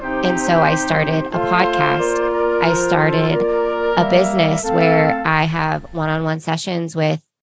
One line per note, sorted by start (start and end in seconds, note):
0.00 1.30 C3
0.00 1.30 D#4
0.00 1.31 G4
0.00 1.32 C5
1.30 1.96 A3
1.30 3.94 F4
1.30 2.30 C5
1.30 1.98 F5
1.97 2.63 A#3
1.97 2.64 D5
2.32 2.97 A#4
2.66 3.33 F3
2.66 3.30 C5
2.97 3.30 A4
3.30 3.95 A#3
3.30 4.61 A#4
3.30 3.96 D5
3.95 4.61 G3
3.95 4.61 A#3
3.95 4.62 E5
4.61 5.27 A3
4.61 5.28 C4
4.61 5.29 A4
4.61 5.28 F5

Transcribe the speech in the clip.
And so I started a podcast. I started a business where I have one on one sessions with